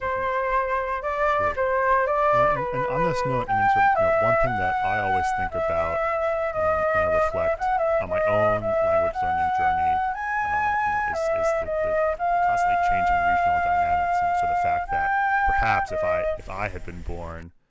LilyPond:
\new Staff \with { instrumentName = "flute" } { \time 4/4 \tempo 4 = 117 c''2 d''4 c''4 | d''4 b'4.~ b'16 g''4 e''16~ | e''8. fis''2 e''4~ e''16~ | e''8. dis''4. e''8 fis''8 e''8 dis''16~ |
dis''8. e''4 fis''2 gis''16~ | gis''4.~ gis''16 e''4 dis''4 f''16~ | f''1~ | f''4 g''2 dis''4 | }